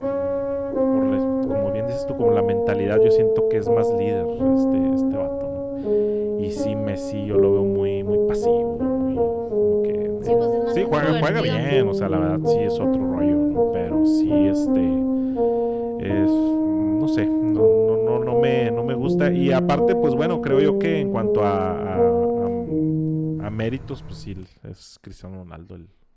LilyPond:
\new Staff \with { instrumentName = "tuba" } { \time 4/4 \tempo 4 = 82 cis'4 c'4 cis'4 ais4 | a4 ais4 c'4 cis'4 | gis4 cis'4 g4 gis8 ais8 | c'8 ais8 gis4 ais4 dis4 |
g8 dis8 ais8 c'8 d'8 ais8 dis'8 d'8 | c'4 ais4 dis'2 | a4 ais4 f4 ais4 | g4 gis4 ais4 dis4 | }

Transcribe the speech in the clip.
Y por la- como bien dices tú, como la mentalidad, yo siento que es más líder este, este vato, ¿no? Y sí, Messi yo lo veo muy, muy pasivo, muy como que... Sí, eh, pues es más Sí, juega, juega bien, o sea, la verdad sí es otro rollo, ¿no? Pero sí, este... Es, no sé, no, no, no, no, me, no me gusta. Y aparte, pues bueno, creo yo que en cuanto a, a, a- a méritos, pues sí, es Cristiano Ronaldo el,